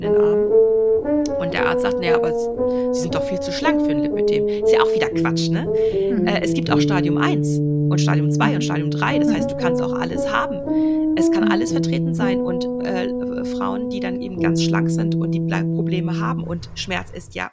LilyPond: \new Staff \with { instrumentName = "tuba" } { \time 4/4 \tempo 4 = 117 gis4 a4 d'8 cis'8 b4 | ais4 b4 cis'4 d'4 | gis4 a4 e4 a8 g8 | f8 e8 d2.~ |
d4.~ d16 d'8 cis'8 b4 cis'16~ | cis'8. dis'4 e'4 e4 b16~ | b1 | e1 | }